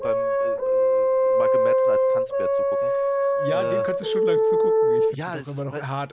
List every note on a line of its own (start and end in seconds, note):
0.00 0.57 C#5
0.58 2.29 C5
2.29 4.01 C#5
4.02 5.14 A4